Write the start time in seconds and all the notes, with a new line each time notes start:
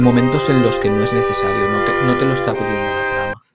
0.00 D#4 G4 C5 D#5
0.41 F4
0.84 G4 B4 D5
1.67 F4
2.52 D#4 C5 G5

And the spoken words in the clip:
momentos en los que no es necesario, no te, no te lo está pidiendo la trama.